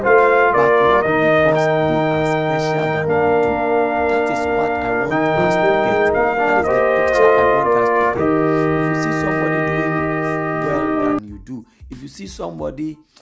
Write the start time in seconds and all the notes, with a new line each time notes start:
0.00 A3 F4 C5 F5
0.52 A#3 A#4 D5
1.02 D#3 D#4 D#5
1.54 G5
3.06 A#3 D4 F5
5.07 D#3 D#4 G5
5.36 F3
5.61 G3
5.87 G#3
6.13 A#3 F5
6.38 D4
6.63 G4 C5 D#5
7.13 A3 F4
7.63 A#3 A#4 D5
8.16 D#3 G4 D#5
10.72 D#4
10.97 D4